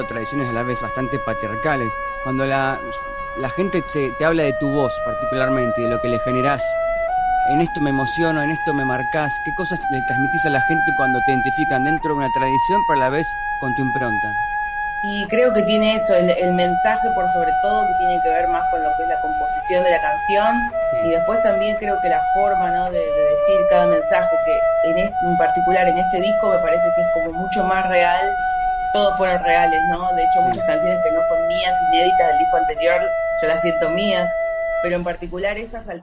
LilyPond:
\new Staff \with { instrumentName = "flute" } { \time 4/4 \tempo 4 = 55 cis''1 | dis''2 e''8 fis''8 gis''4~ | gis''4 g''2 ais''4 | gis''2 e''4 fis''4~ |
fis''2 gis''4 e''4 | fis''4 d''4 e''4 fis''4 | e''4 fis''2 g''8 fis''8 | e''4 fis''4 e''2 | }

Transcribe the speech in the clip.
de tradiciones a la vez bastante patriarcales. Cuando la, la gente te habla de tu voz particularmente, de lo que le generás en esto me emociono, en esto me marcás? ¿Qué cosas le transmitís a la gente cuando te identifican dentro de una tradición, pero a la vez con tu impronta? Y creo que tiene eso, el, mensaje por sobre todo, que tiene que ver más con lo que es la composición de la canción. Y después también creo que la forma ¿no? de, decir cada mensaje, que en, este, en particular en este disco me parece que es como mucho más real. Todos fueron reales, ¿no? De hecho, muchas canciones que no son mías, inéditas del disco anterior, yo las siento mías pero en particular estas al